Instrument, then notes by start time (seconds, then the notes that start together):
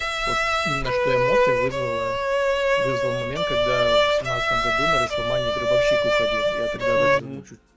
violin
0.00 E5
0.85 B4
1.71 C#5
3.35 D5
4.24 E5
5.09 D5
6.80 C#5